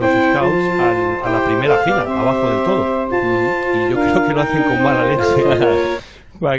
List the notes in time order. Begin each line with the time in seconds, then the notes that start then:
0.00 C4 E4 C5 G5
0.38 F3 F4 A5
0.79 F4
1.24 E4 G4 G5
1.64 A3 A4 F5
1.85 B3 G4 D5
2.04 C4 C5 E5
3.10 F4 A5
3.94 D4 A#4 F5
4.34 D#4 G5
4.55 D4
4.74 C4 C5
5.00 A#3
5.14 A3 F4 F5
5.39 D#5
5.58 A#3 A#4 C#5